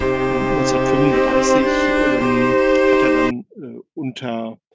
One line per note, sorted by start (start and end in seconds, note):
0.00 1.09 C3
0.00 2.19 D#4
0.00 2.21 G4
0.00 3.31 C5
1.12 1.63 C4
1.63 2.19 D4
2.19 3.31 D#4
2.19 3.31 G4
2.19 3.31 C5